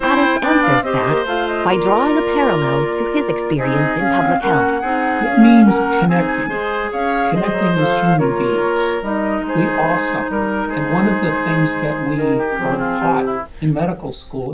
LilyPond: <<
  \new Staff \with { instrumentName = "flute" } { \time 4/4 \tempo 4 = 143 g''4. f''8 dis''4 f''8 dis''8 | d''1~ | d''8 dis''4 f''4 fis''4.~ | fis''8 f''4 fis''4 gis''4.~ |
gis''8 f''4 dis''4 f''4 cis''8~ | cis''4. dis''4 c''4.~ | c''8 ais'4 c''2~ c''8~ | c''4 ais'4 gis'4 g'4 | }
  \new Staff \with { instrumentName = "oboe" } { \time 4/4 c''4 d''4 c''2 | ais'1~ | ais'8 gis'2 fis'4 gis'8~ | gis'4. ais'4 gis'4 c''8~ |
c''8 cis''4 c''2 ais'8~ | ais'2~ ais'8 gis'4.~ | gis'8 ais'4 gis'2~ gis'8~ | gis'4. g'4 f'4 e'8 | }
  \new Staff \with { instrumentName = "clarinet" } { \time 4/4 e'4 d'4 g'4 f'4~ | f'1~ | f'8 dis'4 cis'8 c'8 cis'4 dis'8~ | dis'8 cis'2 dis'4 gis'8~ |
gis'2~ gis'8 a'4 f'8~ | f'4. dis'2~ dis'8~ | dis'1~ | dis'4.~ dis'16 cis'16 c'2 | }
  \new Staff \with { instrumentName = "bassoon" } { \time 4/4 c'4 b4 c'8 ais8 a4 | ais1~ | ais8 c'4 cis'4 ais4 c'8~ | c'8 cis'4 ais4 c'4 gis8~ |
gis8 cis'4 gis8 fis8 f4 ais8~ | ais4. g4 gis4.~ | gis8 g4 gis2~ gis8~ | gis4 dis4 f4 c4 | }
>>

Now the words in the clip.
Addiss answers that by drawing a parallel to his experience in public health. It means connecting, connecting as human beings we all suffer. And one of the things that we are taught in medical school